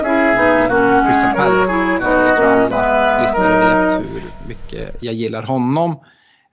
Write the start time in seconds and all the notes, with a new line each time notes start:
0.00 C#4 E4 G#4 E5
0.35 B3 D#4
0.68 A#3 C#4 F#4 F#5
1.02 G#3 G#4
1.32 F#3 F#4 A#4 C#5
1.67 E4 G#4
1.99 B3 D#4 F#4 D#5
2.35 A#3 C#4
2.69 G#3 B3 B4 E5
3.32 F#3 D#4 A#4 D#5